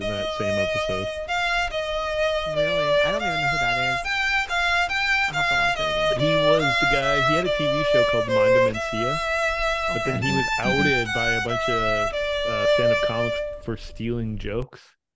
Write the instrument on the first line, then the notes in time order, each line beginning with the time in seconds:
violin
0.00 D#5
1.27 F5
1.70 D#5
2.55 D5
3.19 F5
4.04 G5
4.49 F5
4.88 G5
5.33 F5
5.75 D#5
6.19 D5
6.59 F5
7.02 E5
7.44 D5
8.28 C5
8.74 E5
10.21 A5
10.62 G5
11.05 F#5
11.49 E5
12.12 D5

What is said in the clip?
in that same episode. Really? I don't even know who that is. I'll have to watch it again. He was the guy. He had a TV show called The Mind of Mencia, but then he was Mhm. outed by a bunch of uh, stand-up comics for stealing jokes.